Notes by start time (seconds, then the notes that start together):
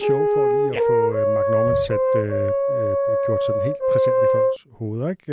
0.00 G#4
0.76 A#4
1.11 C#5
1.88 C5
2.28 C#5
3.80 C5